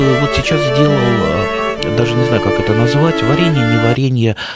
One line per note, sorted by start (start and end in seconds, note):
0.00 0.44 A3
0.00 0.30 A4
0.00 0.22 D5
0.00 0.44 E5
0.23 0.44 C#5
0.30 0.41 G4
0.44 0.63 A#3
0.44 0.66 F4
0.44 1.32 D5
0.44 0.89 D5
0.63 0.85 A3
0.63 0.87 A4
0.86 1.30 G3
0.86 1.31 A#4
0.86 1.75 E5
1.31 1.77 A3
1.31 1.53 A4
1.31 1.76 C#5
1.55 1.77 G4
1.75 2.65 D3
1.75 3.11 F4
1.75 3.95 A4
1.75 3.08 D5
2.65 3.09 D4
3.08 3.53 C#4
3.08 3.55 E4
3.08 3.52 E5
3.53 3.95 D4
3.53 3.95 F5